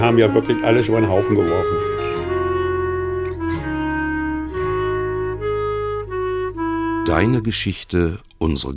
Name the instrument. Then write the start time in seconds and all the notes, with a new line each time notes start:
clarinet
0.00 F#4
0.20 C#4
0.42 D#4
0.88 E4
1.12 F#4
1.36 G#4
2.24 F#4
3.35 E4
3.59 D#4
4.49 F#4
5.37 G#4
6.07 F#4
6.54 E4